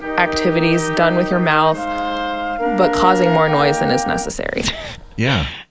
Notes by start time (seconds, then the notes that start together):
0.00 D#3 D#4 G4 D#5
1.71 G#3 C5 F5
2.57 A#3 D4 A#4
3.43 D#3 A#3 G5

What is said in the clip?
activities done with your mouth but causing more noise than is necessary. Yeah.